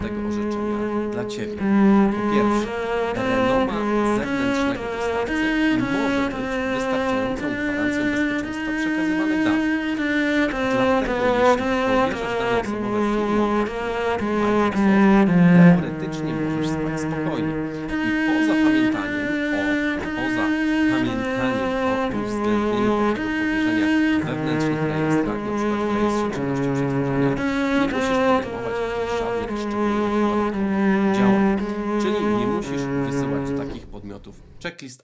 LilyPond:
\new Staff \with { instrumentName = "cello" } { \time 4/4 \tempo 4 = 57 gis4. g8 gis8 ais8 c'8 gis8 | cis'8 ais8 dis'8 cis'8 c'4 d'4 | dis'4. d'8 c'8 b8 c'8 ais8 | gis4 ais8 gis8 g8 f8 dis4~ |
dis4 dis'4 d'4 dis'4 | c'4 gis4 dis'4 dis4 | gis4 cis4 cis'8 c'8 ais4 | gis4 g4 gis4 cis4 | }